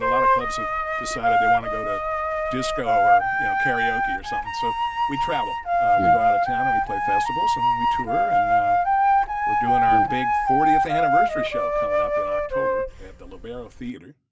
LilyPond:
\new Staff \with { instrumentName = "flute" } { \time 4/4 \tempo 4 = 149 c''4 dis''2 f''4 | dis''2. f''4 | g''2~ g''8 gis''8 ais''4~ | ais''2 f''2 |
g''4 gis''4 ais''2 | f''2 g''4 gis''4 | g''4 gis''4 g''4 f''4 | dis''8 d''2~ d''8 c''4 | }